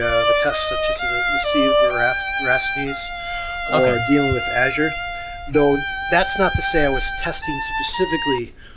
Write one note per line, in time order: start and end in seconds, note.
0.00 0.48 D5
0.49 0.97 D#5
0.97 1.44 F5
1.44 1.90 D5
1.90 2.86 G5
2.86 5.50 F5
5.53 7.41 G5
7.41 7.89 A5
7.92 8.38 A#5